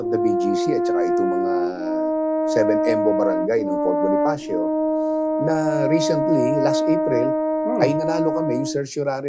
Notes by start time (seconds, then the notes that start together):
0.00 F4
1.74 D#4
3.55 D4
4.39 D#4